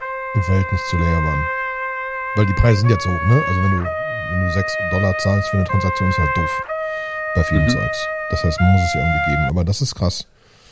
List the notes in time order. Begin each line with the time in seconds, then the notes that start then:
0.00 C5
2.84 C#5
3.84 D#5
5.68 C5
6.68 D#5
8.57 F5